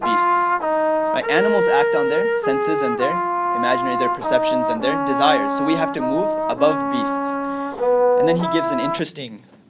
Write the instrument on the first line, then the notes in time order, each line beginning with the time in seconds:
trombone
0.02 F4
0.60 D#4
1.22 A#4
2.42 G#4
2.99 F4
4.23 D#4
4.79 C#4
5.97 D#4
6.56 C#4
7.78 B3
8.40 E4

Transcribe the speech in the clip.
beasts. Right? Animals act on their senses and their imaginary, their perceptions, and their desires. So we have to move above beasts. And then he gives an interesting,